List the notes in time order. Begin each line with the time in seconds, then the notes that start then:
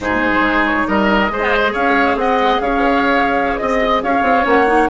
0.00 G#2 D#4 G#4 C5
0.40 G#3
0.66 C#5
0.87 G3 A#4 D#5
1.28 G#3 G#4 C5
1.72 C#4 C#5 F5
2.16 C4 D#5 F#5
2.60 C#4 C#5 F5
3.57 C4 D#5
4.03 C#4 C#5 F5
4.22 C4
4.42 A#3 C#4 F#5
4.66 D#4